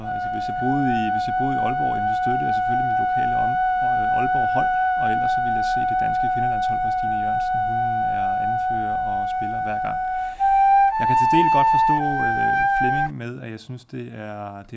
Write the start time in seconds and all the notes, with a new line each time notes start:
0.00 F#5
10.37 G5
10.90 A5
11.99 G5